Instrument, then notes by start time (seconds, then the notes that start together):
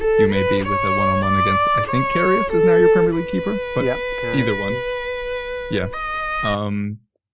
viola
0.00 A4
0.30 B4
0.64 C#5
1.22 D5
1.87 C#5
2.49 A4
3.12 B4
5.93 D#5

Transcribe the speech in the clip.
you may be with a one-on-one against. I think Karius is now your Premier League keeper, but yeah, either one. Yeah. Um,